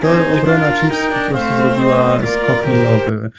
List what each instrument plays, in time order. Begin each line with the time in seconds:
0.00 double bass C4, cello D#4, violin C5, clarinet G#5
0.44 double bass D4, cello F4, clarinet F5
0.56 violin A#4
0.89 cello D#4, double bass D#4, clarinet G5
1.11 cello D4
1.31 double bass A3, cello C4, violin C5, clarinet F5
1.77 clarinet D#5
2.20 double bass A#3, cello F4, violin A#4, clarinet D5
2.63 double bass D#3, cello G4, clarinet C5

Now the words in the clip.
To ty, ty... obrona Chiefs po prostu zrobiła skok milowy.